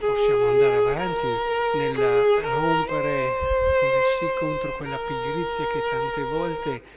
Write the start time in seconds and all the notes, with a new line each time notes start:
0.00 G#4
0.97 A#4
1.96 G#4
2.43 A#4
2.87 C5
4.84 A#4